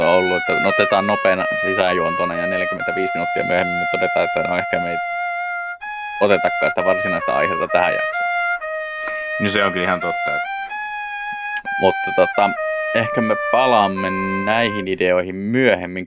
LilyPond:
\new Staff \with { instrumentName = "trumpet" } { \time 4/4 \tempo 4 = 129 fis''4 f''8 dis''8 cis''4 dis''4 | cis''4 dis''4 f''2~ | f''1~ | f''8 gis''4 f''4 dis''4 cis''8~ |
cis''8 dis''4 f''4 dis''4.~ | dis''4. f''4 g''8 gis''4~ | gis''4 g''4. f''8 dis''4 | d''2 c''2 | }